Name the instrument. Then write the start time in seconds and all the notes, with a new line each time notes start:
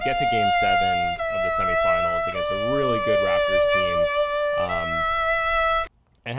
violin
0.00 F5
1.18 E5
2.34 D5
4.68 E5